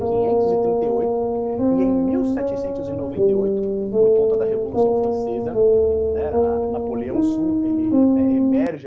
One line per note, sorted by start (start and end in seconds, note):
0.00 1.58 A#3
1.58 2.35 C4
2.35 3.14 C#4
3.16 3.92 G3
3.92 4.70 A3
4.74 5.53 A#3
5.53 6.31 A3
6.31 7.10 A#3
7.13 7.91 D#4
7.91 8.67 C4